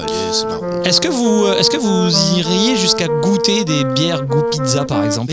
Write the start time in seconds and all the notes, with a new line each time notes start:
0.00 A3
0.59 F3
1.22 A#3
1.82 A3
2.11 G3
2.42 A3
3.05 A#3
3.66 C4
4.28 A#3
4.56 C4
4.90 D4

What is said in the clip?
Allez, c'est marrant. Est-ce que vous, euh, est-ce que vous iriez jusqu'à goûter des bières goût pizza, par exemple?